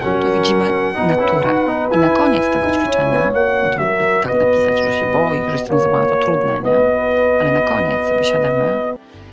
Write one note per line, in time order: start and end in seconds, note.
0.00 0.96 F#3
0.00 0.94 C#4
0.00 0.96 A#4
0.00 1.89 F#5
0.94 1.19 B3
0.94 1.18 D#4
0.94 2.83 B4
1.18 1.43 C#4
1.18 1.42 E4
1.43 1.66 D#4
1.43 1.67 F#4
1.66 1.89 B3
1.66 1.90 D#4
1.90 2.61 E4
1.90 3.33 E4
1.90 3.32 G#5
2.63 2.83 D#4
2.83 3.07 C#4
2.83 3.78 C#5
3.11 3.33 B3
3.33 3.78 A#3
3.33 8.96 F#4
3.33 3.78 F#5
3.78 4.25 F#3
3.78 4.24 A#4
3.78 4.25 E5
4.24 5.66 B4
4.24 5.68 D#5
4.31 5.68 B3
5.68 6.62 A#3
5.68 6.62 C#5
5.68 6.64 C#5
6.62 8.96 B3
6.62 8.96 B4
6.62 8.96 D#5